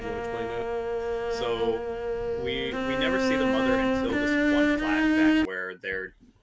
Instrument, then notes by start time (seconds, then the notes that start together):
cello
0.00 A#3
2.72 C4
4.12 D4
4.78 D#4